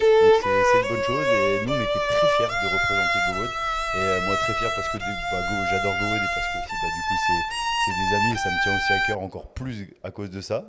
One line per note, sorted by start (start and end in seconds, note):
0.00 0.40 A4
0.42 0.82 B4
0.82 1.66 C#5
1.67 2.49 D5
2.49 3.32 F5
3.32 4.99 E5
4.99 6.66 F5
6.68 7.50 A5
7.50 7.90 A#5
7.90 8.32 A5
8.34 9.15 G5